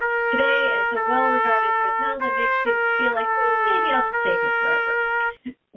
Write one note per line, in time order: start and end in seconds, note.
0.00 0.95 A#4
0.95 2.17 A4
2.20 2.65 C5
2.65 3.14 A#4
3.16 4.12 A4
4.12 5.34 A#4